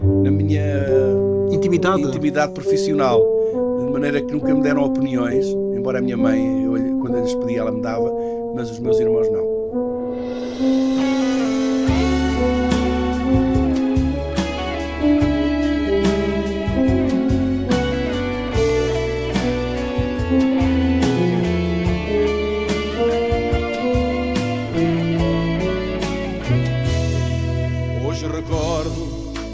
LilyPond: \new Staff \with { instrumentName = "tuba" } { \time 4/4 \tempo 4 = 68 g,4 g4 fis4 g8 a8 | b4 c'4 g4 c'4 | b4 ais4 a4 b4 | c'2 b4 c'4 |
cis'4 d'4 g4 c'4 | b4 a4 b4 c'4 | f4 gis4 ais4 b4 | e4 fis4 b,2 | }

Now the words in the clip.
na minha Intimidade. intimidade profissional. De maneira que nunca me deram opiniões, embora a minha mãe, eu, quando eu lhes pedia, ela me dava, mas os meus irmãos não. Hoje recordo